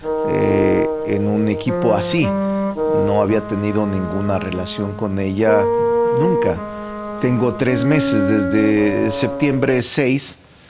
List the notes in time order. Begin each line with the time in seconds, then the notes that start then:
0.02 D#3
1.66 F3
2.21 G3
2.74 D#3
3.26 G#3
5.44 A#3
6.55 G#3
7.64 C#4
8.75 C#3